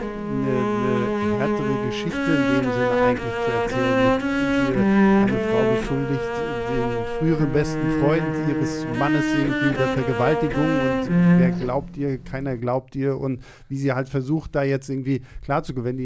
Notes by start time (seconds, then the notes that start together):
0.00 G#3
2.12 C#4
2.63 B3
3.17 A#3
3.70 C4
4.20 C#4
4.74 G3
5.30 A3
5.84 A#3
7.38 D#3
8.94 D#4
9.48 D4
9.75 C4
9.97 A#3
10.53 C4
11.07 F3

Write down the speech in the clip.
eine, eine härtere Geschichte in dem Sinne eigentlich zu erzählen mit hier eine Frau beschuldigt den früheren besten Freund ihres Mannes irgendwie der Vergewaltigung und wer glaubt ihr, keiner glaubt ihr und wie sie halt versucht, da jetzt irgendwie klarzukommen, wenn die